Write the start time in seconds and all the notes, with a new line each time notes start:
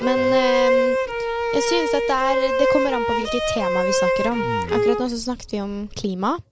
0.00 C5
1.06 A#4
2.18 C5
2.88 A#4
3.24 D#5
3.58 C5
4.31 A#4
4.68 G#4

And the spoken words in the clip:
Men eh, jeg synes at det, er, det kommer an på hvilket tema vi snakker om. Akkurat nå så snakket vi om klima.